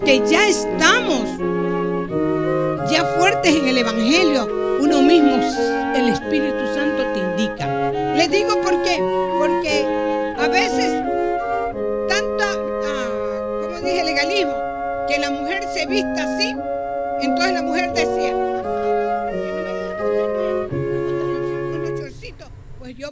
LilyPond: <<
  \new Staff \with { instrumentName = "flute" } { \time 4/4 \tempo 4 = 87 gis'2 cis''4 dis''4 | f''4 dis''2 f''4 | g''4 gis''2 f''8 fis''8 | gis''4 ais''4 gis''4 fis''4 |
f''4 dis''2. | f''2. gis''4 | f''2 fis''4 f''4 | dis''2 cis''2 | }
  \new Staff \with { instrumentName = "horn" } { \time 4/4 dis'2 gis'4 ais'8 c''8 | cis''2 c''8 ais'8 gis'4 | ais'4 c''2 gis'4 | cis''2 c''4 ais'4 |
gis'8 ais'8 c''2. | cis''2. dis''4 | cis''1~ | cis''4 c''4 gis'2 | }
  \new Staff \with { instrumentName = "viola" } { \time 4/4 b4 c'4 cis'4 fis'4 | gis'4 ais'4 gis'8 fis'8 f'8 dis'8 | cis'4 dis'2 cis'8 dis'8 | f'4 fis'8 f'8 dis'4 cis'8 dis'8 |
f'8 g'8 gis'2.~ | gis'1~ | gis'2 fis'4 gis'4 | ais'4 gis'8 fis'8 f'2 | }
  \new Staff \with { instrumentName = "tuba" } { \time 4/4 gis4 fis4 f4 dis4 | cis4 fis4 gis4 cis'8 c'8 | ais4 gis2 cis4 | cis'4 fis4 gis4 ais8 c'8 |
cis'4 gis2. | cis'2. c'4 | cis'4 c'4 ais4 gis4 | fis4 gis4 cis2 | }
>>